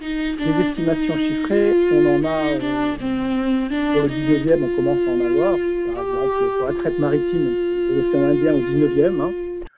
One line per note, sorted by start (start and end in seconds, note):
0.00 0.37 D#4
0.38 0.75 D4
0.76 1.50 D#4
1.51 2.22 F4
2.22 2.59 D#4
2.60 2.97 D4
3.00 3.70 C4
3.70 4.07 D4
4.08 4.45 D#4
4.48 5.96 F4
5.96 6.67 G4
6.67 9.63 F4